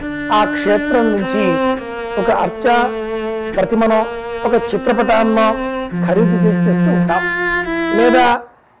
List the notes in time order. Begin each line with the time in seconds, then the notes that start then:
0.00 D4
1.20 C4
1.78 A#3
2.36 A3
3.56 A#3
4.72 C4
5.91 F3
7.08 F4
7.65 E4